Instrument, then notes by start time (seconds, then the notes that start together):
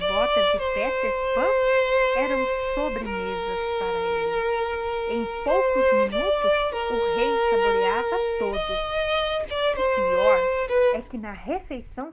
violin
0.00 D5
0.58 C5
3.05 A#4
5.47 C5
6.12 D5
6.72 A#4
8.52 D#5
9.50 D5
9.76 C5
10.68 B4